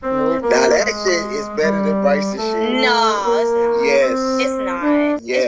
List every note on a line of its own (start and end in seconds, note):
0.02 0.41 C4
0.41 0.79 A#3
0.79 1.59 G#3
1.61 2.36 G3
2.36 3.16 A3
3.24 4.00 A#3
4.00 4.80 C4
4.80 5.19 D4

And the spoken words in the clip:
Nope. Now that shit is better than Bryce's shit. No, it's not. Yes. It's not. It's Yes.